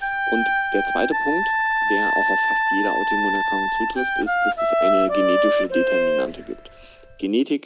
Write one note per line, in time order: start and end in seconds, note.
0.00 1.10 G5
1.10 3.95 A5
3.95 4.23 G5
4.25 4.54 F5
4.56 5.08 E5
5.08 5.65 D5
5.69 6.26 C5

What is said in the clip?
Und der zweite Punkt, der auch auf fast jede Autoimmunerkrankung zutrifft, ist, dass es eine genetische Determinante gibt. Genetik